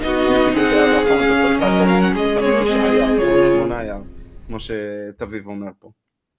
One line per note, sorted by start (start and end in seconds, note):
0.00 0.53 B3
0.00 1.05 D#4
0.00 0.54 D#5
0.06 0.54 F#4
0.53 1.05 C4
0.53 1.59 G#4
0.53 1.05 F#5
1.05 2.38 C#4
1.05 1.61 C#4
1.05 1.57 F5
1.59 2.14 F#3
1.59 2.12 A#4
1.59 1.86 D#5
1.87 2.00 F5
2.00 2.14 F#5
2.13 3.19 G#3
2.13 3.71 G#4
2.13 2.40 D#5
2.40 2.52 C4
2.40 2.65 C#5
2.52 2.65 A#3
2.65 3.20 C4
2.65 3.17 D#5
3.17 3.72 C#3
3.17 3.72 F4
3.17 3.70 C#5